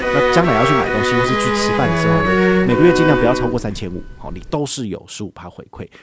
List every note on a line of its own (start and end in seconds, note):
0.00 0.44 B3
0.00 0.43 F#4
0.00 0.43 B4
0.00 0.43 D#5
0.43 0.86 A#3
0.43 0.86 G4
0.43 0.84 C#5
0.43 0.83 E5
0.83 1.29 B3
0.83 1.27 F#4
0.83 2.24 B4
0.83 1.80 D#5
1.27 1.82 G#3
1.27 2.24 G#4
1.81 2.25 E3
1.81 2.67 C#5
2.25 2.67 F#3
2.25 2.68 F#4
2.25 2.68 A#4
2.67 3.53 B2
2.67 3.53 D#4
2.67 3.55 F#4
2.67 3.53 B4